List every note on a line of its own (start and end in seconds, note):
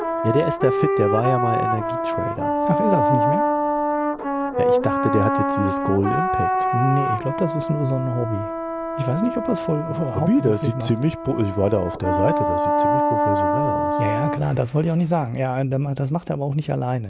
0.00 0.59 E4
0.59 1.19 G4
1.23 1.78 F#4
1.78 2.37 E4
2.37 4.17 D4
4.23 4.52 C#4
4.52 4.81 B3
4.81 6.01 C#4
6.03 7.19 F#4
7.19 11.99 E4
12.02 14.42 D4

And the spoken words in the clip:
Ja, der ist da fit, der war ja mal Energietrader. Ach, ist das nicht mehr? Ja, ich dachte, der hat jetzt dieses Goal Impact. Nee, ich glaube, das ist nur so ein Hobby. Ich weiß nicht, ob das voll Hobby, das sieht macht. ziemlich, ich war da auf der Seite, das sieht ziemlich professionell aus. Ja, ja, klar, das wollte ich auch nicht sagen. Ja, das macht er aber auch nicht alleine.